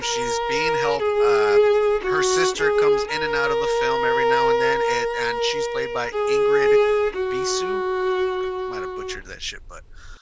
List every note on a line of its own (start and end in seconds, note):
0.00 0.98 A#4
0.98 2.00 G#4
2.03 2.54 F#4
2.58 3.07 G#4
3.07 6.11 A#4
6.11 7.13 G#4
7.14 9.17 F#4